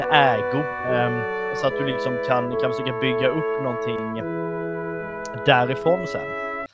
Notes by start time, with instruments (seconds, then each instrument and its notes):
0.00 tuba B3, trombone F#4, horn B4, trumpet D5
0.86 tuba F#3, horn A4
1.65 tuba G#3, trombone E4, horn B4
2.50 tuba A3, horn A4, trumpet C#5
4.16 tuba E3, horn G#4, trumpet B4
4.99 tuba G#3
5.84 tuba C#4, trumpet E5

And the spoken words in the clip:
ägo. Um, så att du liksom kan, kan försöka bygga upp någonting därifrån sen.